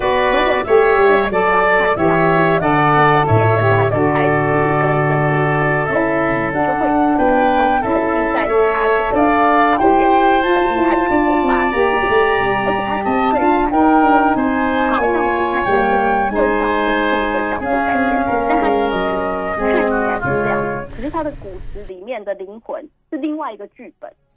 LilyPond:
<<
  \new Staff \with { instrumentName = "flute" } { \time 4/4 \tempo 4 = 92 d''4 e''4 d''4 e''4 | fis''4 e''4 d''2~ | d''4 e''4 fis''4 g''4 | e''2 f''4 g''4 |
a''2 ais''2 | a''4 g''4 gis''2 | g''4 gis''2 f''4~ | f''4 dis''2 cis''4 | }
  \new Staff \with { instrumentName = "oboe" } { \time 4/4 b'4 cis''4 d''4 cis''4 | d''4 cis''4 a'2~ | a'2. b'4 | a'4 cis''4 d''4 c''4~ |
c''4 d''2. | dis''8 f''8 ais'4 c''4 cis''4~ | cis''4 c''2 gis'4 | ais'2 gis'8 fis'8 f'4 | }
  \new Staff \with { instrumentName = "saxophone" } { \time 4/4 fis'4 g'4 a'4 g'4 | a'4. g'8 fis'2~ | fis'4 e'4 d'2 | e'4 a'2 g'4 |
f'2 g'2~ | g'8 f'8 dis'2 f'4 | ais4 dis'2 cis'4~ | cis'2 c'4 gis4 | }
  \new Staff \with { instrumentName = "tuba" } { \time 4/4 b4 a8 g8 fis4 e4 | d4 a,4 d2~ | d4 cis'4 d'4 b4 | cis'4 a4 d'4 e'4 |
f'8 e'8 d'8 c'8 ais8 a8 g4 | c'8 d'8 dis'8 d'8 c'4 ais4 | g4 gis2 cis'8 c'8 | ais8 gis8 fis4 gis4 cis4 | }
>>